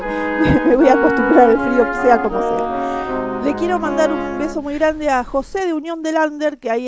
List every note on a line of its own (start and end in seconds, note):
0.00 0.77 G#3
0.00 0.78 D#4
0.00 0.76 G#4
0.00 0.76 B4
0.77 1.15 A#3
0.77 1.91 C#4
0.77 1.54 F#4
0.77 1.54 A#4
1.16 1.53 B3
1.54 1.93 C#4
1.54 2.28 F4
1.54 2.30 G#4
1.91 2.28 C#3
1.91 2.29 B3
2.28 2.66 D#3
2.28 3.05 A#3
2.28 3.79 D#4
2.28 3.81 F#4
2.67 3.05 C#3
3.05 3.43 C3
3.05 4.60 G#3
3.44 3.82 G#2
3.81 4.59 C#3
3.81 4.57 C#4
3.81 4.57 F4